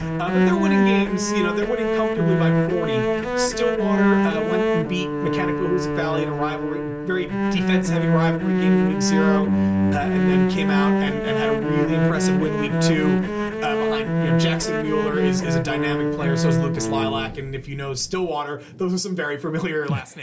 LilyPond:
\new Staff \with { instrumentName = "cello" } { \time 4/4 \tempo 4 = 111 e8 fis8 g4 gis4 a4 | e4 a4 b8 a8 g4 | a4 d2.~ | d4. g8 fis8 e4 fis8~ |
fis8 g4 g,4 fis4 g8~ | g8 a4 d8 e8 fis8 gis8 e8 | fis8 gis8 a4 e4 a8 gis8 | fis8 e8 d4 e4 a,4 | }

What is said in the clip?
Uh, but they're winning games, you know, they're winning comfortably by forty. Stillwater uh, went and beat Mechanicville Hoosic Valley in a rivalry, very defense-heavy rivalry game in Week Zero. Uh, and then came out and, and had a really impressive win week two uh, behind you know Jackson Mueller is is a dynamic player. So is Lucas Lilac, and if you know Stillwater, those are some very familiar last